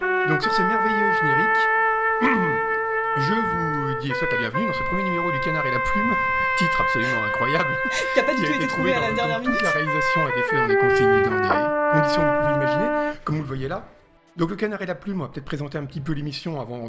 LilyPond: \new Staff \with { instrumentName = "trumpet" } { \time 4/4 \tempo 4 = 146 fis'4 a'2.~ | a'1~ | a'2 b'4 c''4~ | c''1~ |
c''1~ | c''2. d''4 | c''4 b'8 a'8 g'4. fis'8 | d'1 | }